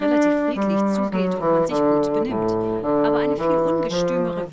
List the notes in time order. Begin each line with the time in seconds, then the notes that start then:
0.00 D4
0.55 G3
1.11 F#3
1.39 E3
1.68 D3
2.27 A2
2.82 D3
3.37 E3
3.89 F3